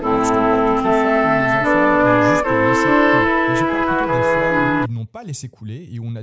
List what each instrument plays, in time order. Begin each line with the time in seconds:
0.00 bassoon A2, clarinet C4, oboe E4, flute A4
0.82 bassoon A3, oboe A4, flute E5
1.60 bassoon B3, clarinet D4, flute D5
2.04 oboe G#4
2.43 bassoon C4, clarinet E4, oboe A4, flute C5
2.85 bassoon D4
3.22 bassoon E4, flute B4
3.67 oboe G#4
3.86 oboe F#4
4.06 bassoon E3, oboe G#4
4.48 clarinet D4